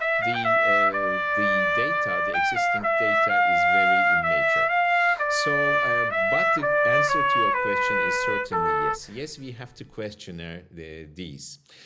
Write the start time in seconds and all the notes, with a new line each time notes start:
0.00 E5
0.22 F5
0.34 G5
0.44 E5
0.92 D5
2.33 G5
2.55 F5
2.83 E5
3.29 F5
4.23 E5
4.69 F5
5.18 D5
6.11 E5
6.62 D5
7.08 C#5
7.54 B4
8.51 A4